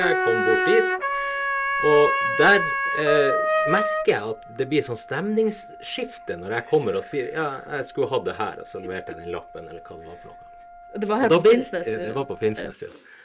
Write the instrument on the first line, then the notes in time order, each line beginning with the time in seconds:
trumpet
0.00 F#4
1.00 C#5
3.05 D#5
4.06 F5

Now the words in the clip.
Jeg kom bort dit. Og der eh, merker jeg at det blir sånn stemningsskifte når jeg kommer og sier ja, jeg skulle hatt det her, og så leverte jeg den lappen, eller hva det var for noe. Det var her da på Finnsnes. Det var på Finnsnes, ja.